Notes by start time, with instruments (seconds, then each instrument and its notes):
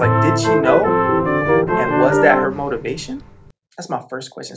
0.00 tuba A2, trombone C4, horn E4, trumpet A4
0.42 trombone A3, tuba A3, trumpet C5
0.63 tuba G3, trombone B3, trumpet B4
0.82 tuba F3, trombone C4, trumpet A4, horn A4
1.03 tuba E3, horn G4
1.21 tuba D3, horn F#4, trumpet D5
1.45 tuba E3, trombone A#3, horn G4
1.67 tuba F#3, trombone A3, horn A4, trumpet C5
1.87 tuba D3, trombone D4, horn F#4
2.07 tuba G3, horn D4, trumpet A#4
2.28 trombone C4, trumpet A4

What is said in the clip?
Like, did she know? And was that her motivation? That's my first question.